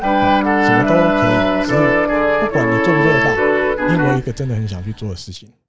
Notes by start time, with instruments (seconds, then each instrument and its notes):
0.00 bassoon G3, clarinet D4, oboe B4, flute G5
0.43 oboe A4, flute F#5
0.82 oboe B4, flute E5
1.25 bassoon F#3
1.66 bassoon E3, oboe A4, flute D5
2.08 bassoon D3, oboe G#4
2.50 bassoon C#3, clarinet E4, oboe A4, flute C#5
2.93 bassoon A2
3.32 bassoon D3, clarinet F#4, flute B4
3.76 bassoon B2, clarinet D4, oboe G#4
3.97 oboe F#4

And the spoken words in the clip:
哦，什么都可以，只是不管你做不做得到，你有没有一个真的很想去做的事情？